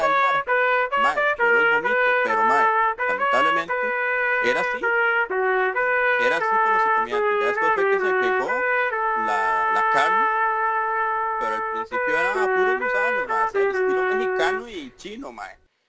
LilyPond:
\new Staff \with { instrumentName = "trumpet" } { \time 4/4 \tempo 4 = 131 cis''4 b'4 cis''8 d''8 ais'4 | b'4 a'4. b'8 cis''4 | b'2~ b'8 ais'4 fis'8~ | fis'8 b'4. a'4. gis'8~ |
gis'8 a'8 g'8 fis'4 b'4 a'8~ | a'1~ | a'2 b'4 fis'4 | b'4 a'8 g'8 fis'2 | }